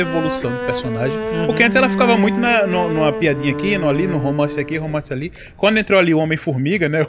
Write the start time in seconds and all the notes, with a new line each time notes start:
0.00 C4
0.43 B3
0.83 A3
1.63 G3
2.47 A3
3.24 D3